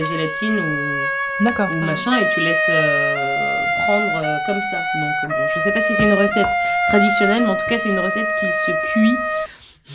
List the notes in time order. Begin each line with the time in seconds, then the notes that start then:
0.00 C#5
2.11 D#5
3.15 F5
4.22 F#5
5.29 D#5
6.31 F5
7.37 D#5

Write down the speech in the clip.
gélatine ou, D'accord. ou machin et tu laisses euh, prendre euh, comme ça. Donc euh, bon, je sais pas si c'est une recette traditionnelle, mais en tout cas, c'est une recette qui se cuit.